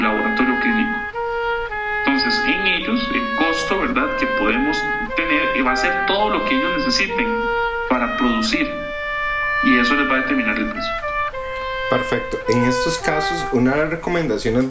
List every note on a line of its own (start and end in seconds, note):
0.00 1.13 G#4
1.13 1.69 A#4
1.69 2.80 G#4
2.80 3.94 C#5
3.96 4.52 C5
4.52 5.09 G#4
5.09 5.65 C5
5.65 6.18 G4
6.18 7.03 C5
7.08 7.91 A#4
7.91 8.48 D#5
8.50 10.74 D5
10.74 11.01 E5
11.01 11.30 D5
11.32 12.45 C5
12.45 13.01 B4
13.01 13.57 G4